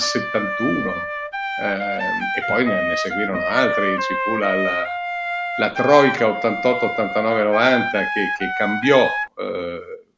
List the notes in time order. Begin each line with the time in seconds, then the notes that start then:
0.00 D5
1.31 G5
1.79 F5
1.99 A5
2.21 G5
2.41 F5
2.65 D#5
3.09 F5
3.33 D#5
3.54 D5
3.98 C5
4.41 D#5
4.85 F5
5.74 G5
6.16 F5
7.51 G5
7.94 G#5
8.39 F#5
8.81 G#5